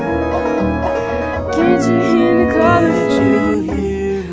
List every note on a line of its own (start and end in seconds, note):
0.00 1.45 E4
0.00 0.38 E4
0.00 1.41 G#5
0.06 0.75 B4
0.38 0.73 D#4
0.75 1.10 C#4
0.75 2.16 C#5
1.11 1.47 B3
1.47 2.16 A#3
1.47 2.83 F#4
1.47 1.81 F#5
1.81 2.17 E5
2.16 2.50 B3
2.16 3.54 B4
2.16 2.87 D#5
2.50 2.86 A3
2.83 3.54 G#3
2.83 3.54 G#4
2.83 3.54 E5